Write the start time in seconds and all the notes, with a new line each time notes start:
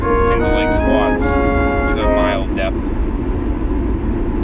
0.00 A#3 F4 A#4 C#5
0.39 D#4 F#5
0.79 C4 G#4 G#5
1.20 C#4 F5
1.99 C4 D#4 D#5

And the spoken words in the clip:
single leg squats to a mile depth.